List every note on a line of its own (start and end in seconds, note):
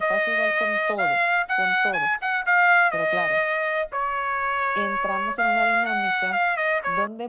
0.00 0.97 D#5
0.97 1.46 F5
1.48 1.92 F#5
1.92 2.17 G#5
2.21 2.45 F#5
2.45 2.91 F5
2.91 3.88 D#5
3.92 5.37 C#5
5.37 5.85 F5
5.85 6.32 F#5
6.32 6.57 F5
6.57 6.81 D#5
6.83 7.07 C#5